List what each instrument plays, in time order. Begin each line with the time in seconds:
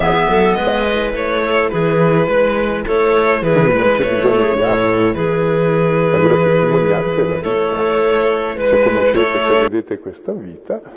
0.00 cello E3, clarinet B3 G#4, violin E5
0.27 cello F#3, clarinet A4
0.53 cello G#3, clarinet B4, violin D#5
0.85 clarinet E4
1.13 cello A3, violin C#5
1.43 clarinet A4
1.69 cello E3, clarinet G#4, violin B4
2.27 cello G#3, clarinet B4
2.86 cello A3, clarinet A4, violin C#5
3.42 cello E3, clarinet G#4, violin B4
3.70 cello G#3, clarinet B4
4.02 cello A3, violin C#5
4.28 clarinet A4
4.41 clarinet G#4
4.57 cello A2, clarinet A4
5.14 cello E3, clarinet G#4, violin B4
7.40 cello A3, clarinet A4, violin C#5
8.55 cello G#3, clarinet B4, violin B4
9.13 cello A3, clarinet A4, violin C#5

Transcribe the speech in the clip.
alta del Padre. Quindi non c'è bisogno di altro. La vera testimonianza è la vita. E se conoscete, se vedete questa vita,